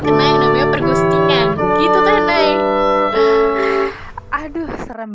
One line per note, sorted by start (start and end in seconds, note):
0.00 0.77 D3
0.00 0.80 A3
0.00 0.77 F#4
0.00 0.79 D5
0.77 1.55 E3
0.77 1.57 E4
0.77 1.55 G4
0.77 1.56 C#5
1.55 2.34 F#3
1.55 3.13 D4
1.55 2.33 A4
1.55 2.33 D5
2.33 3.12 G3
2.33 3.12 B4
2.33 3.89 E5
3.12 3.91 A3
3.12 3.92 C#4
3.12 3.51 A4
3.54 3.93 G4